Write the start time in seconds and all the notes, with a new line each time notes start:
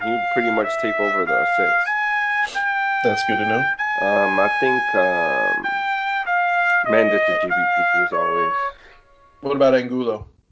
0.00 F5
0.63 E5
1.26 F5
1.85 G#5
2.54 G5
3.77 G#5
5.63 G5
6.26 F5
6.85 D#5
7.49 F5
8.11 C#5